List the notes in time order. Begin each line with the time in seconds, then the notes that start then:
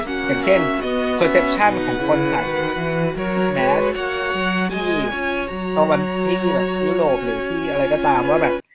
0.00 A#3 C#4
0.06 F#4 F#5
0.43 E5
0.81 B3 D#5
1.19 C#4 E5
1.59 B2 D#4 B4 F#5
1.97 C#3 E4
2.38 D#3 F#4
2.76 E3
3.15 F#3 A#4 C#5
3.56 G#3 B4
3.93 A#3 C#5 F#5
4.34 F#3
4.70 G#3 D#5 G#5
5.10 C#4 F4 C#5
5.47 F#3 F#4 A#5
7.06 C#4 G#5
7.81 F4
8.22 B4